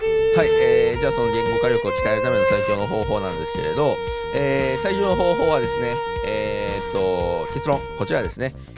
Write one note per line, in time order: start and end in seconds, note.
0.00 0.92 A4
0.94 1.85 A#4
1.85 2.77 C5
2.78 8.32 A#4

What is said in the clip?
はい、えーじゃあその言語化力を鍛えるための最強の方法なんですけれど、えー最強の方法はですね、えーっと結論こちらですね